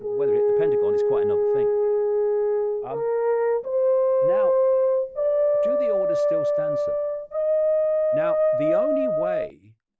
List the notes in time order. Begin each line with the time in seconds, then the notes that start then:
0.00 G#4
2.90 A#4
3.64 C5
5.15 D5
7.31 D#5